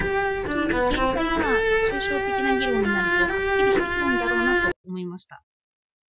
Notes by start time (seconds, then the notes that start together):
0.00 G4
0.46 D4
0.71 B3
0.95 C4
1.17 E4
1.43 A4
1.90 G4
2.84 F4
3.29 G4
3.79 F4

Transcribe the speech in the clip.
という限界が抽象的な議論になるとはっきりしてくるんだろうなと思いました。